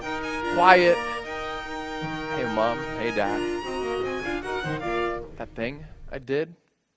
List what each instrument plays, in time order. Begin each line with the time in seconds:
0.00 viola D#4, double bass D#4, oboe A#4, violin G5
0.23 violin G#5
0.41 double bass D4, viola F4, violin A#5
0.83 double bass A#3, viola A#4, oboe D5
1.22 double bass D#4, oboe D#5, violin G5
1.63 viola D#4, oboe A#4
2.01 double bass D#3
2.84 double bass D#4
3.05 violin G#5
3.23 double bass D4, viola F4, violin A#5
3.62 double bass C4, viola F#4, oboe D#5
3.80 double bass A#3
4.01 double bass C4, violin G#5
4.23 double bass D4, viola F4, oboe F5
4.41 double bass D#4, viola F#4, oboe A#4, violin F#5
4.63 double bass D#3, viola D#4, oboe C5
4.79 double bass A#3, viola F4, oboe D5, violin F5